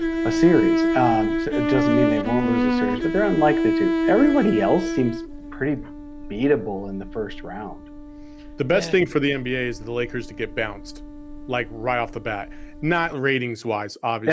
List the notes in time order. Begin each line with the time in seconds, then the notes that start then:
0.00 E4
1.50 D4
2.24 B3
3.00 E4
5.25 D4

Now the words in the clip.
a series. Um, so it doesn't mean they won't lose a series, but they're unlikely to. Everybody else seems pretty beatable in the first round. The best Yeah. thing for the NBA is the Lakers to get bounced, like right off the bat. Not ratings wise, obviously.